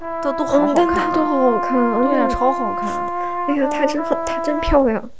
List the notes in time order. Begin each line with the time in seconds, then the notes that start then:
0.00 E4
0.77 F4
3.58 D4
3.96 E4